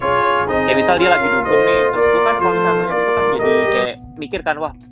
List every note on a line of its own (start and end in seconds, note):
0.00 0.48 C#4
0.00 0.47 F4
0.00 1.20 G#4
0.00 0.48 C#5
0.47 0.96 C4
0.47 0.96 D#4
0.47 0.96 D#5
0.97 1.45 C#4
0.97 3.39 F4
0.97 1.44 F5
1.20 1.44 A#4
1.44 1.94 A3
1.44 1.92 C5
1.44 1.92 D#5
1.92 2.40 A#3
1.92 2.41 A#4
1.92 2.40 D5
2.40 2.88 F3
2.40 2.89 A4
2.40 2.89 C5
2.89 3.38 A#3
2.89 3.85 A#4
2.89 3.37 D5
3.38 3.62 A3
3.38 3.85 G4
3.38 3.85 D#5
3.62 3.85 G3